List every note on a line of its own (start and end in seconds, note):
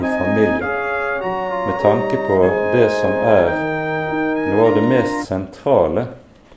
0.00 0.61 C4
0.00 0.61 D#4
0.00 0.60 D#5
0.00 0.61 G#5
0.60 1.22 C#4
0.60 1.20 G#4
0.60 2.40 C#5
0.60 1.21 F5
1.20 1.80 F#3
1.20 1.49 F#4
1.20 2.41 A#5
1.49 1.79 F4
1.80 2.40 G3
1.80 4.66 D#4
2.42 3.45 G#3
2.42 3.47 C5
2.42 3.46 G#5
3.45 4.05 D#3
3.45 5.25 A#4
3.45 4.35 G5
4.08 4.66 D#4
4.35 4.64 G#5
4.64 5.25 D4
4.64 5.25 F4
4.64 5.24 A#5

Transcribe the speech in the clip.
i familien, med tanke på det som er noe av det mest sentrale